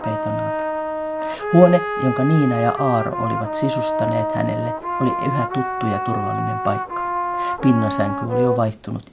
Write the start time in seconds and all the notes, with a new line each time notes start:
0.00 D#4
1.39 G#4
2.76 G4
3.11 F4
3.43 D#4
4.82 F4
5.50 F#4
6.89 F4
7.60 C#4
8.28 B3